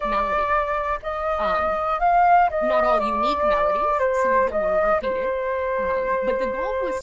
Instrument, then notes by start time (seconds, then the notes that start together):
flute
0.00 D5
1.02 D#5
2.00 F5
2.50 D#5
2.99 D5
3.99 C5
4.50 D#5
5.01 C5